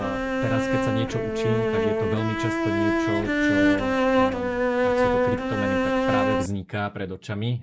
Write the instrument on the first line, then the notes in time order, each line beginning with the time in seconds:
cello
0.00 C4
1.10 A3
2.16 E4
3.25 D4
3.78 C4
4.32 B3
5.38 C4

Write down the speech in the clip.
teraz, keď sa niečo učím, tak je to veľmi často niečo, čo, um, ak sú to kryptomeny, tak práve vzniká pred očami.